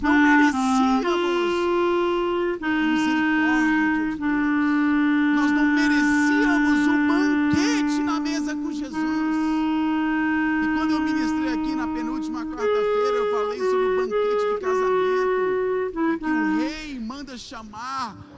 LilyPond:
\new Staff \with { instrumentName = "clarinet" } { \time 4/4 \tempo 4 = 115 d'4 c'4 f'2~ | f'4 dis'2. | d'1~ | d'1~ |
d'4 dis'2.~ | dis'1 | gis'2 fis'4 gis'4 | fis'2~ fis'8 e'8 dis'4 | }